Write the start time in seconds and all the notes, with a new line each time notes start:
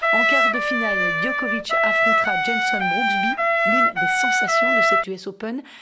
0.01 E5
0.53 D5
1.69 E5
2.24 F#5
2.80 G5
3.37 E5
3.95 F#5
4.47 E5